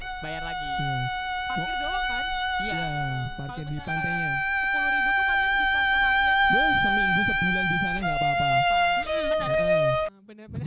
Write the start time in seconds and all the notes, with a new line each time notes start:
0.00 F#5
3.86 G5
8.02 F5
9.06 D#5